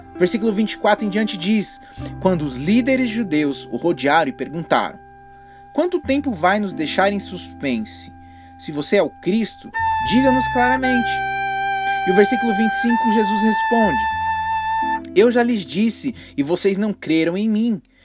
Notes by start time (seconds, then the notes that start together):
0.00 G5
9.73 A5
10.81 G5
12.88 A5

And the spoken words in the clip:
versículo 24 em diante diz: Quando os líderes judeus o rodearam e perguntaram: Quanto tempo vai nos deixar em suspense? Se você é o Cristo, diga-nos claramente. E o versículo 25, Jesus responde: Eu já lhes disse e vocês não creram em mim.